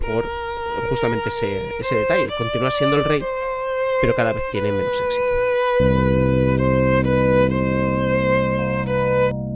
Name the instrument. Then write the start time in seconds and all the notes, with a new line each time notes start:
violin
0.02 A#4
1.82 C5
2.29 D5
3.19 C5
4.53 B4
6.58 C5
7.04 B4
7.49 C5
8.86 B4